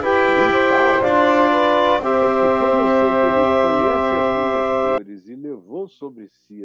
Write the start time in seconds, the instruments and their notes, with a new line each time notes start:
0.00 double bass E4, trombone G4, saxophone B4, clarinet G5
0.51 saxophone C5
1.01 double bass D4, trombone F4, clarinet D5
1.50 saxophone B4
1.98 double bass C4, trombone G4, saxophone C5, clarinet E5